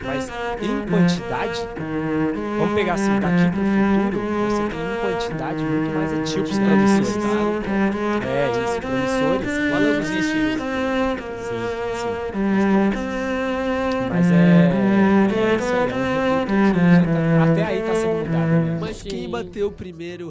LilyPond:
\new Staff \with { instrumentName = "cello" } { \time 4/4 \tempo 4 = 102 c'8 ais8 gis8 f8 ais4 dis4 | gis4 g8 f8 g4 gis4 | ais4 dis2 g4 | gis4 g8 gis8 ais4 c'4 |
d'4 dis'4 c'4 ais4~ | ais4 g4 c'2 | f4 g4 a8 b8 c'4 | g8 f8 e4 a4 e4 | }